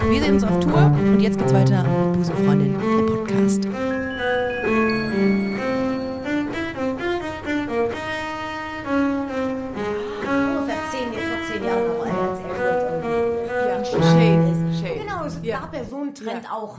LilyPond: \new Staff \with { instrumentName = "double bass" } { \time 4/4 \tempo 4 = 129 a8 g8 f8 d8 g4 c4 | f4 g4 a4 g4 | c'4 b4 a4 g4 | c'4. d'8 e'8 c'8 f'8 dis'8 |
d'8 ais8 dis'2 cis'4 | c'4 gis4 cis'4 dis'4 | e'4 ais4 fis4 b4 | ais4 b4 e2 | }